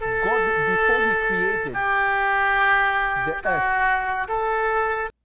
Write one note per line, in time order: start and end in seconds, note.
0.00 1.69 A4
1.73 3.42 G4
3.43 4.28 F#4
4.28 5.10 A4